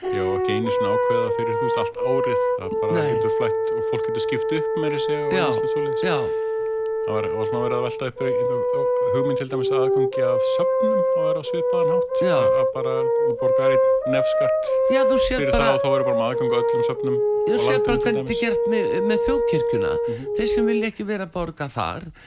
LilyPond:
\new Staff \with { instrumentName = "horn" } { \time 4/4 \tempo 4 = 92 fis'4 b'4 ais'4 b'4 | a'1~ | a'1~ | a'8 b'2 g'4 c''8~ |
c''4. b'4 c''4 ais'8~ | ais'8 c''4 dis''4 c''4 cis''8~ | cis''4 ais'4 gis'2 | ais'2. gis'4 | }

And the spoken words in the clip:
Já, ekki einu svona ákveða fyrir, þú veist, allt árið, það bara Nei. getur flætt og fólk getur skipt upp með þessi og Já, einslega svo leiðis. já, Það var, var svona verið að velta upp hugmynd til dæmis aðgangi að söfnum að vera á svipaðan hátt. Já. Að, bara, þú borgar einn já, sér fyrir bara, það og þá eru bara með aðgang á öllum söfnum ég sér bara hvernig þetta er gert með, með þjóðkirkjuna. Þeir sem vilja ekki vera að borga þar,